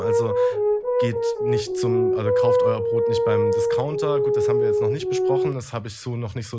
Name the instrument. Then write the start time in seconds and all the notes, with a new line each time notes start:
horn
0.00 A#4
0.26 B4
0.52 G#4
0.83 B4
1.12 A#4
1.35 G#4
1.66 F#4
2.22 B4
2.75 A#4
3.88 G#4
4.98 F#4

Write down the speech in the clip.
Also geht nicht zum, also kauft euer Brot nicht beim Discounter. Gut, das haben wir jetzt noch nicht besprochen, das habe ich so noch nicht so